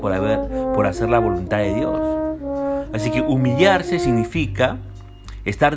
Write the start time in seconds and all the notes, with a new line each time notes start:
0.00 C#4
0.48 C4
0.94 F4
1.46 D#4
2.38 C#4
2.87 D#4
3.35 C#4
3.82 F4